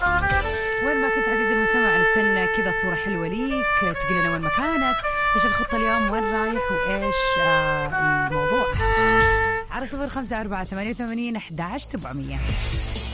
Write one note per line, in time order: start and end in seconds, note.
0.00 0.20 F4
0.20 0.42 G4
0.43 3.49 A4
3.49 3.93 D5
3.94 4.37 C#5
4.42 4.61 D5
4.61 5.02 E5
5.02 5.68 D5
5.68 6.11 C#5
6.11 6.54 A4
6.54 6.98 B4
7.01 7.89 C5
7.90 8.30 F#4
8.30 8.74 B4
8.78 9.66 A4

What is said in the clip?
وين ما كنت عزيزي المستمع نستنى كذا صورة حلوة ليك تقول لنا وين مكانك إيش الخطة اليوم وين رايح وإيش آه الموضوع. على صفر خمسة أربعة ثمانية وثمانين أحد سبعمية.